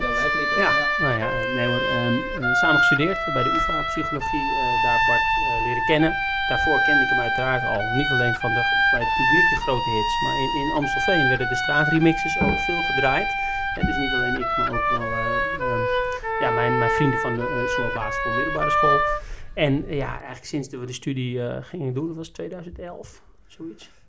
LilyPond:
\new Staff \with { instrumentName = "oboe" } { \time 4/4 \tempo 4 = 100 d''2 c''2 | f''4 e''2 a''4~ | a''2 g''2~ | g''4 fis''4 g''4 a''4 |
ais''2 g''4 fis''4 | g''2. fis''4 | e''8 d''8 cis''4 b'4 a'4~ | a'4 b'4 cis''4 d''4 | }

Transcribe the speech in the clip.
jouw lijflied, ja, ja, nou ja, nee hoor. Um, samen gestudeerd bij de UvA Psychologie. daar Bart leren kennen. Daarvoor kende ik hem uiteraard al. Niet alleen van, de, van het publiek de grote hits. Maar in, in Amstelveen werden de straatremixes ook veel gedraaid. Hè, dus niet alleen ik, maar ook wel um, ja, mijn, mijn vrienden van de zowel basisschool, middelbare school. En ja, eigenlijk sinds we de studie gingen doen, dat was 2011, zoiets.